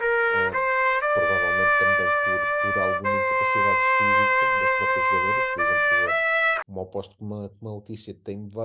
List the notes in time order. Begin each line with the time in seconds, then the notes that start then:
0.00 A#4
0.53 C5
1.01 D5
3.04 C5
5.57 D5
6.07 E5